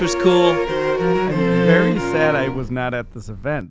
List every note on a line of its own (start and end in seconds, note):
0.00 0.67 A#3
0.00 0.67 F4
0.00 1.29 A#4
0.00 0.66 C#5
0.67 1.00 D#3
0.67 1.31 F#4
0.67 0.97 C5
0.97 1.15 F3
0.97 1.30 A#4
1.15 1.31 F#3
1.30 1.95 F3
1.30 1.64 C4
1.30 1.94 A4
1.30 1.94 C5
1.64 1.96 D#4
1.94 2.61 A#2
1.94 2.60 C#4
1.94 2.58 F4
1.94 2.59 A#4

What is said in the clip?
was cool. I'm very sad I was not at this event.